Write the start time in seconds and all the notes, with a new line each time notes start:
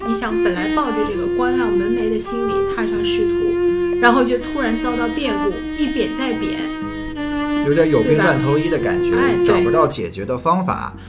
0.00 G4
0.30 F4
0.56 D#4
0.84 D4
1.12 F4
2.25 G4
2.76 F4
4.40 D#4
5.24 D4
5.50 D#4
7.15 D4
7.71 D#4
8.77 F4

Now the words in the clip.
你想，本来抱着这个光亮门楣的心理踏上仕途，然后就突然遭到变故，一贬再贬。有点有病乱投医的感觉，找不到解决的方法。